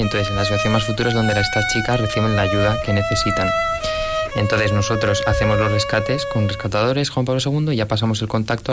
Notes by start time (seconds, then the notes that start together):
0.01 D#5
0.98 F#5
1.89 D#5
2.86 E5
3.80 D#5
4.30 C#5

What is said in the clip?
Entonces, en la asociación Más Futuro es donde estas chicas reciben la ayuda que necesitan. Entonces nosotros hacemos los rescates con rescatadores Juan Pablo II y ya pasamos el contacto